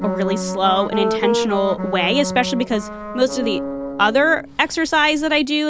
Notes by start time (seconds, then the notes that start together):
0.00 F#3
0.60 G#3
0.89 A3
1.20 A#3
1.46 G#3
1.77 F#3
2.69 G#3
3.25 C#3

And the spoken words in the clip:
a really slow and intentional way, especially because most of the other exercise that I do,